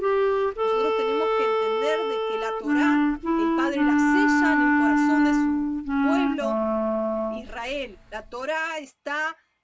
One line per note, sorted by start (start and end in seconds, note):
0.00 0.53 G4
0.55 2.63 A4
2.63 3.16 D4
3.23 3.72 E4
3.72 5.84 D4
5.84 6.37 C#4
6.37 7.44 A3